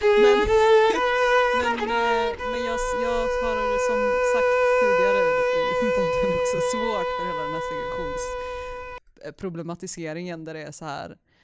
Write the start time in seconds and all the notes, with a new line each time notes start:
0.01 G#4
0.47 A4
0.93 B4
1.62 A#4
1.79 G#4
1.86 A#4
2.38 B4